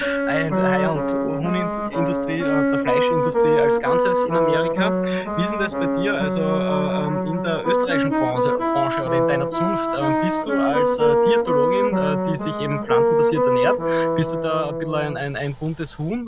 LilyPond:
\new Staff \with { instrumentName = "bassoon" } { \time 4/4 \tempo 4 = 126 cis'4 fis4 cis4 gis4 | cis4 cis'4 b4 ais4 | b4 e4 fis4 gis4 | cis4 fis2. |
b8 cis'8 dis'8 b8 e'4 e4 | e'4 dis'4 cis'8 b8 ais4 | b4 fis4 gis4 ais4 | b4 e2. | }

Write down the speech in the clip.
Hai- und Huhnindustrie, äh, der Fleischindustrie als Ganzes in Amerika. Wie ist denn das bei dir? Also äh, ähm, in der österreichischen Branche, Branche oder in deiner Zunft, äh, bist du als äh, Diätologin, äh, die sich eben pflanzenbasiert ernährt, bist du da ein bisschen ein, ein, ein buntes Huhn?